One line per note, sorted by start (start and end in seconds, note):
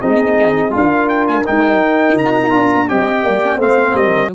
0.00 0.72 C4
0.00 0.70 D#4
0.00 0.71 G#4
0.00 0.72 D#5
0.70 1.46 D4
0.70 1.42 F4
0.70 2.88 A#4
0.76 1.08 F5
1.08 1.26 G5
1.27 1.45 G#5
1.46 2.49 D#4
1.46 2.53 D#4
1.46 2.17 G5
2.17 2.88 A#5
2.49 2.89 D4
2.49 2.85 F4
2.88 3.23 C4
2.88 3.58 G4
2.88 3.23 D#5
2.88 3.60 G5
3.23 3.57 A#3
3.23 3.56 D5
3.56 3.93 A3
3.56 4.29 C4
3.56 3.92 C5
3.56 3.96 F5
3.93 4.29 G3
3.93 4.28 A#4
3.93 4.29 D#5